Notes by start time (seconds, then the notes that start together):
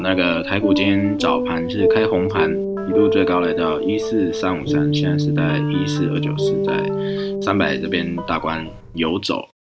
0.00 C#4
0.61 D4
1.20 B3
1.78 A3
2.33 G3
2.89 A3
4.66 D3
6.36 G3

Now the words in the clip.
那个台股今天早盘是开红盘，一度最高来到一四三五三，现在是在一四二九四，在三百这边大关游走